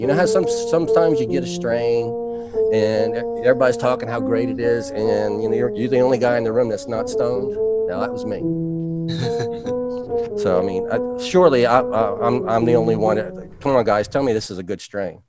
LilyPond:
\new Staff \with { instrumentName = "tuba" } { \time 4/4 \tempo 4 = 143 g8 a8 ais4 a4 f4 | ais2 a4 ais4~ | ais2 c'4 cis'4 | ais4 gis2 cis'4~ |
cis'8 b8 a8 gis8 a4 b4 | e2 ais4 b4 | ais8 gis8 ais4 b4 fis4 | b8 ais8 gis8 fis8 e4 fis4 | }